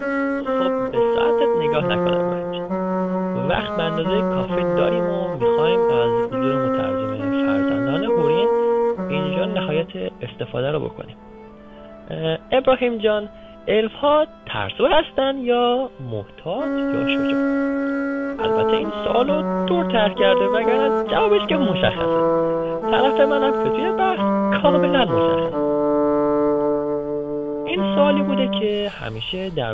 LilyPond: \new Staff \with { instrumentName = "bassoon" } { \time 4/4 \tempo 4 = 67 cis'8 c'8 ais4 f4 fis4 | gis8 fis8 f4 ais4 c'4 | cis'4 ais4 fis4 gis4~ | gis1~ |
gis2~ gis8 cis'4.~ | cis'8 a8 gis8 fis4 b8 a8 gis8 | fis8 e4 a4. g8 f8 | e8 d2~ d8 g4 | }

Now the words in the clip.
خب به ساعتت نگاه نکنم ابراهیم وقت به اندازه کافی داریم و می‌خوایم از حضور مترجم فرزندان هورین اینجا نهایت استفاده رو بکنیم. ابراهیم جان الف ها ترسو هستن یا محتاط یا شجاع؟ البته این سوال رو دور ترک کرده وگرنه جوابش که مشخصه. طرف منم که توی بحث کاملا مشخصه. این سوالی بوده که همیشه در